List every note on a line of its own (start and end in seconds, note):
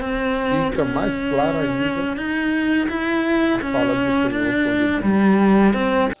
0.00 0.71 C4
0.75 2.16 C#4
2.16 2.88 D#4
2.89 3.60 E4
3.61 4.30 C#4
4.30 5.02 D4
5.02 5.73 G3
5.73 6.09 C4